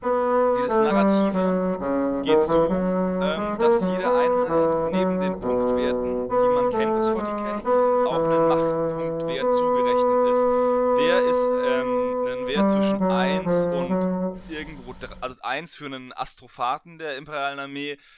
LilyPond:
\new Staff \with { instrumentName = "bassoon" } { \time 4/4 \tempo 4 = 134 b4. a8 g4 fis4 | cis4 dis8 e8 fis4. gis8 | ais8 fis8 b4 e4 fis4 | b,2 b4 a4 |
gis4 b4 e2~ | e4 b2.~ | b1 | g4 fis4 f4 fis4 | }